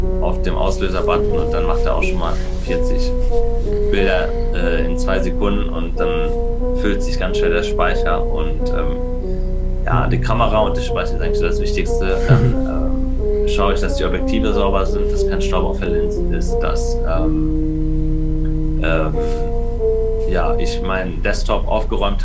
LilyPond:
\new Staff \with { instrumentName = "tuba" } { \time 4/4 \tempo 4 = 91 fis4. gis8 ais4 fis4 | b4 ais8 gis8 ais4 b4~ | b4 ais4 b4 gis4 | ais4 b4 fis4 b,4 |
b8 ais8 gis4 ais4 c'4 | gis4 cis'8 c'8 ais8 gis8 g4 | gis8 f8 ais4 dis2~ | dis4 ais4 a4 ais4 | }